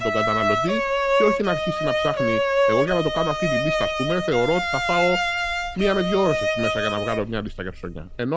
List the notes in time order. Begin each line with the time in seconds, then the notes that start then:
0.00 E5
0.67 C#5
1.44 D#5
2.16 C#5
2.87 D#5
4.31 F5
5.79 D#5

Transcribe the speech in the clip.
τον καταναλωτή και όχι να αρχίσει να ψάχνει. Εγώ για να το κάνω αυτή τη λίστα, ας πούμε, θεωρώ ότι θα φάω μία με δύο ώρες εκεί μέσα για να βγάλω μια λίστα για ψώνια. Ενώ